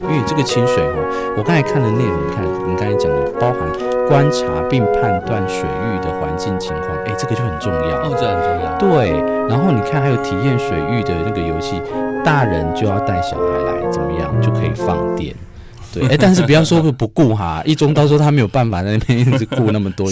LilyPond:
<<
  \new Staff \with { instrumentName = "flute" } { \time 4/4 \tempo 4 = 126 ais'4 dis''4 cis''4 b'4~ | b'4 ais'4 b'4 cis''4 | dis''2 f''4 fis''4~ | fis''2 cis''2 |
dis''4 f''4 fis''4 dis''4 | f''1~ | f''4 gis''4. fis''8 f''4 | dis''4 cis''2 c''4 | }
  \new Staff \with { instrumentName = "horn" } { \time 4/4 fis'2. gis'4~ | gis'4 fis'4. f'8 fis'4~ | fis'2 gis'4 ais'4~ | ais'1 |
b'2 ais'4 gis'4~ | gis'1~ | gis'1 | f'2 e'4 f'4 | }
  \new Staff \with { instrumentName = "trombone" } { \time 4/4 cis'4 b4 cis'4 dis'4 | cis'2 b4 cis'4 | b2. cis'4~ | cis'2 fis'2~ |
fis'4 gis'4 cis'4 dis'4 | cis'1~ | cis'4 dis'8 cis'8 dis'4 cis'4 | c'4 f4 g4 a4 | }
  \new Staff \with { instrumentName = "tuba" } { \time 4/4 fis4 b4 ais4 gis8 fis8 | f4 fis4 gis4 ais4 | b2 gis4 fis4~ | fis1 |
b4 ais8 gis8 ais4 c'4 | cis'2 cis2~ | cis4 c'2 cis'4 | a4 ais4 ais,4 f4 | }
>>